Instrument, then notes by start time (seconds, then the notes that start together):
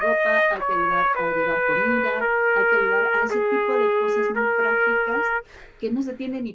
trumpet
0.00 D#5
0.60 C#5
1.15 B4
2.21 A#4
3.30 G#4
4.35 A#4